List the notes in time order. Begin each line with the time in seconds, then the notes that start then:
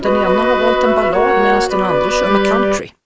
0.00 B3 F#4 B4 D#5
0.85 E5
1.12 A#3 C#5 F#5
1.69 B3 B4 D5
2.23 G3 G4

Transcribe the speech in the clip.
Den ena har valt en ballad medan den andra kör med country.